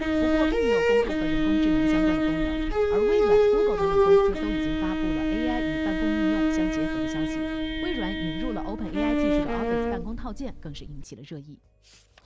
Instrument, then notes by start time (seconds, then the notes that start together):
viola
0.00 D#4
0.52 A#4
1.08 D#4
2.71 G#4
3.77 G4
4.34 D#4
8.93 D4
9.47 A#3